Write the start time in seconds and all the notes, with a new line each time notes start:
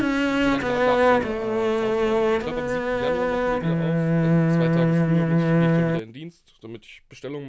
0.00 C#4
0.61 B3
1.23 A3
2.41 B3
3.62 E3